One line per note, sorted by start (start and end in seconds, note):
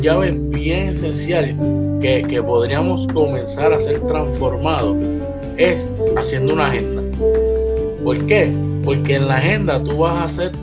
0.00 1.57 D3
1.57 2.37 D4
2.39 2.77 C#4
2.77 3.17 C4
3.18 3.58 C#4
3.59 3.99 A3
4.01 4.40 B3
4.40 4.80 C#4
4.80 5.18 D4
5.18 5.57 C#4
5.57 5.97 B3
5.97 6.37 A3
6.37 7.17 G3
7.19 7.96 A3
7.96 10.36 D3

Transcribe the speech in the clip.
llaves bien esenciales que, podríamos comenzar a ser transformados es haciendo una agenda. ¿Por qué? Porque en la agenda tú vas a hacer,